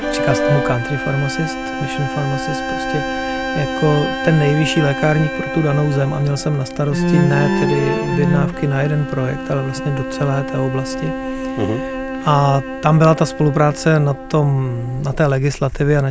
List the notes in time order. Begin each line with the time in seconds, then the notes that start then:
0.00 B3 D4 D5 G5
0.78 C4 E4 C5
6.90 F3 F4 A5
7.30 G3
7.70 A3
8.10 F3
8.48 C4 E4 G5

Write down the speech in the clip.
říká se tomu country pharmacist, mission pharmacist, prostě jako ten nejvyšší lékárník pro tu danou zem a měl jsem na starosti ne tedy objednávky na jeden projekt, ale vlastně do celé té oblasti. Uh-huh. A tam byla ta spolupráce na, tom, na té legislativě a na